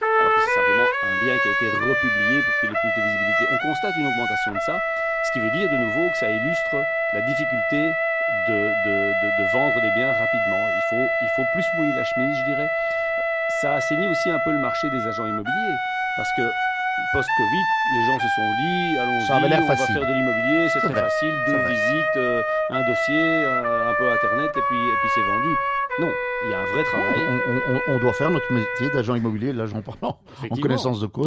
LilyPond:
\new Staff \with { instrumentName = "trumpet" } { \time 4/4 \tempo 4 = 66 a'8 b'8 cis''4 d''4 e''4 | fis''4 e''2.~ | e''1~ | e''1~ |
e''4 fis''2 a''4 | g''2 e''4 dis''4~ | dis''4 e''4 d''4 cis''4~ | cis''8 b'2.~ b'8 | }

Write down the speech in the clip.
alors que c'est simplement un bien qui a été republié pour qu'il ait plus de visibilité. On constate une augmentation de ça, ce qui veut dire de nouveau que ça illustre la difficulté de, de, de, de vendre des biens rapidement. Il faut il faut plus mouiller la chemise, je dirais. Ça assainit aussi un peu le marché des agents immobiliers parce que post-Covid, les gens se sont dit, allons-y, on va faire de l'immobilier, c'est très facile, deux visites, euh, un dossier, euh, un peu Internet, et puis, et puis c'est vendu. Non, il y a un vrai travail. on, doit faire notre métier d'agent immobilier, l'agent parlant, en connaissance de cause.